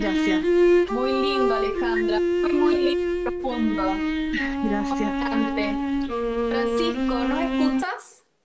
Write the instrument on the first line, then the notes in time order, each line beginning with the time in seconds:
viola
0.00 D#4
0.42 F4
0.87 G4
1.74 F4
3.50 D#4
4.37 C#4
6.09 A#3
6.94 C4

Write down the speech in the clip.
gracias. Muy lindo, Alejandra. Muy, muy lindo, profundo. Gracias. Francisco, ¿nos escuchas?